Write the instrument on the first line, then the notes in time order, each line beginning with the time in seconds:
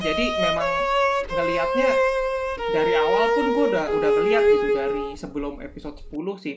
violin
0.00 D#5
0.60 C#5
1.28 C5
2.57 A#4
3.85 G#4